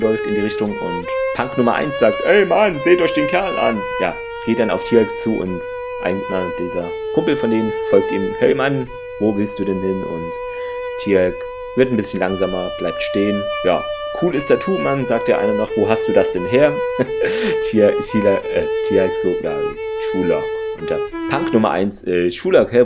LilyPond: \new Staff \with { instrumentName = "violin" } { \time 4/4 \tempo 4 = 88 gis'4 ais'8 c''8 cis''2 | c''4 cis''8 b'8 ais'2 | b'2 a'2~ | a'4 b'2.~ |
b'2 d''2~ | d''4 cis''4 b'4 a'4 | b'4 a'4 gis'8 b'8 a'4~ | a'8 gis'8 a'4. gis'8 e'4 | }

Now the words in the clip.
läuft in die Richtung und Punk Nummer eins sagt, ey Mann, seht euch den Kerl an. Ja, geht dann auf Tierk zu und einer dieser Kumpel von denen folgt ihm, hey Mann, wo willst du denn hin? Und Tierk wird ein bisschen langsamer, bleibt stehen. Ja, cool ist der Tuchmann, sagt der eine noch, wo hast du das denn her? Tierk, äh, Tierk so, ja, Schulak. Und der Punk Nummer eins, äh, Schulak, hä,